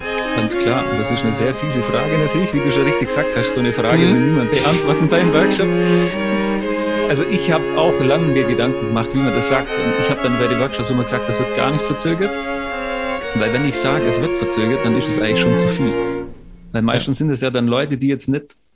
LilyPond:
<<
  \new Staff \with { instrumentName = "violin" } { \time 4/4 \tempo 4 = 118 gis''4 f''2 dis''4~ | dis''4 cis''4 c''4 ais'4~ | ais'2 gis'4 cis''4~ | cis''4 c''4 cis''2~ |
cis''2 f''4 fis''4 | e''4 dis''2. | f''2 fis''4 f''8 dis''8 | cis''2 c''4 ais'4 | }
  \new Staff \with { instrumentName = "violin" } { \time 4/4 dis''4 cis''2 c''4~ | c''4 ais'4 gis'2~ | gis'4 g'4 dis'4 gis'4 | ais'4 gis'2.~ |
gis'2 cis''4 dis''4 | cis''4 c''2. | cis''2. c''4 | ais'2 a'4 f'4 | }
  \new Staff \with { instrumentName = "viola" } { \time 4/4 gis'8 dis'8 f'8 fis'8 gis'2~ | gis'4 f'4 dis'2~ | dis'4. cis'8 c'4 f'4 | dis'2 f'2~ |
f'2 gis'4 a'4 | gis'1~ | gis'2 ais'4 f'4~ | f'4 fis'8 dis'8 c'8 cis'16 dis'16 cis'4 | }
  \new Staff \with { instrumentName = "cello" } { \time 4/4 c'4 cis'4 cis4 gis4~ | gis4 ais4 c'8 cis'8 dis'4~ | dis'4 dis4 gis8 g8 f4 | g4 gis4 cis2~ |
cis2 cis'4 c'4 | cis'4 gis2. | cis'4 c'4 ais4 a4 | ais4 dis4 f4 ais,4 | }
>>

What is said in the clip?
Ganz klar. Und das ist eine sehr fiese Frage natürlich, wie du schon richtig gesagt hast. So eine Frage mhm. will niemand beantworten beim Workshop. Also ich habe auch lange mir Gedanken gemacht, wie man das sagt. Und ich habe dann bei den Workshops immer gesagt, das wird gar nicht verzögert. Weil wenn ich sage, es wird verzögert, dann ist es eigentlich schon zu viel. Weil meistens ja. sind es ja dann Leute, die jetzt nicht